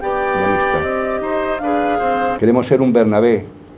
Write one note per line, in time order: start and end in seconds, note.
0.00 0.81 B3
0.00 1.59 G4
0.00 1.20 D5
0.00 0.79 G5
0.80 1.21 C4
0.80 1.58 D#5
1.21 1.60 D#4
1.21 1.61 C5
1.58 2.00 D4
1.58 2.39 G#4
1.58 1.98 B4
1.58 2.37 F5
1.98 2.39 C4
1.98 2.38 C5